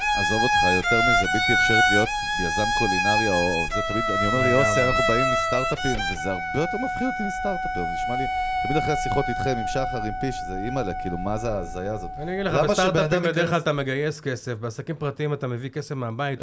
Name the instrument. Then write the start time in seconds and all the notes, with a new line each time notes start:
violin
0.00 G#5
0.83 F5
1.24 F#5
2.05 G#5
3.70 E5
5.76 F#5
5.97 G5
6.15 F#5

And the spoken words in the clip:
עזוב אותך, יותר מזה, בלתי אפשרית להיות יזם קולינריה, או זה תמיד, אני אומר ליוסי. אנחנו באים מסטארט-אפים, וזה הרבה יותר מפחיד אותי מסטארט-אפים. זה נשמע לי, תמיד אחרי השיחות איתכם, עם שחר, עם פיש, זה אימא'לה, כאילו, מה זה ההזיה הזאת? אני אגיד לך, בסטארט-אפים בדרך כלל אתה מגייס כסף, בעסקים פרטיים אתה מביא כסף מהבית,